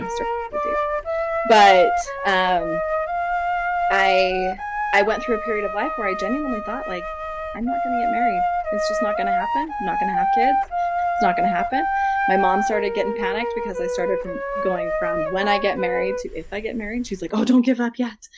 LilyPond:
\new Staff \with { instrumentName = "flute" } { \time 4/4 \tempo 4 = 118 ais'4 d''4 e''4 f''4 | cis''4 dis''4 f''2~ | f''8 fis''8 gis''4 dis''2~ | dis''2. f''4~ |
f''4 dis''4 f''8 ais''8 gis''4 | g''4 f''2 g''4~ | g''4 ais'2 b'4 | cis''4 dis''4 cis''4 b'4 | }